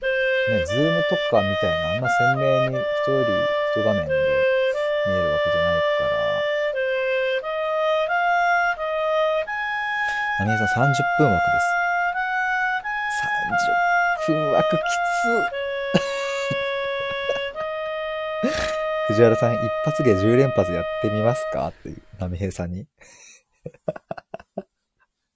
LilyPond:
\new Staff \with { instrumentName = "clarinet" } { \time 4/4 \tempo 4 = 89 c''4 d''4 dis''4 f''8 dis''8 | d''2 c''4 d''4~ | d''2 c''4 dis''4 | f''4 dis''4 gis''4. fis''8 |
f''2 fis''4 gis''4 | f''4 dis''4 f''4 cis''4~ | cis''2 dis''2~ | dis''1 | }